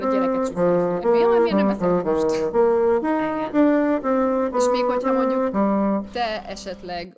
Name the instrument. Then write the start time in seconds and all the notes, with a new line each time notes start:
bassoon
0.00 C4
0.55 F3
1.02 A#3
1.50 G3
1.79 F3
2.03 D#3
2.52 A#3
3.01 D#4
3.52 D4
4.02 C4
4.51 B3
5.02 C4
5.52 G3